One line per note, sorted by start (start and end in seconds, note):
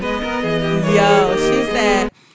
0.00 0.22 G#3
0.00 0.84 B3
0.00 0.21 B4
0.00 0.83 D#5
0.22 0.43 B3
0.22 0.42 A#4
0.42 1.25 E3
0.42 0.61 G#4
0.61 0.82 G4
0.83 1.05 A#3
0.83 1.27 G#4
0.83 1.24 C#5
1.05 1.26 G#3
1.24 1.67 D#3
1.24 1.68 A#3
1.24 1.66 G4
1.24 2.07 D#5
1.66 2.09 G#3
1.66 2.09 B3
1.66 2.08 G#4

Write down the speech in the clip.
Yo, she said,